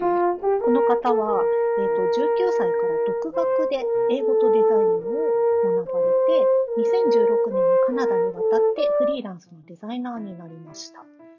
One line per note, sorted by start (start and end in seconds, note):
0.00 0.40 F4
0.42 0.60 G4
0.60 1.02 A#4
1.05 1.25 A4
1.25 3.32 A#4
3.32 3.74 C5
3.79 4.18 A#4
4.18 5.01 A4
5.01 5.85 A#4
5.86 6.67 C5
6.67 7.50 A#4
7.50 7.91 C5
7.91 8.33 A#4
8.36 8.76 A4
8.76 9.18 D5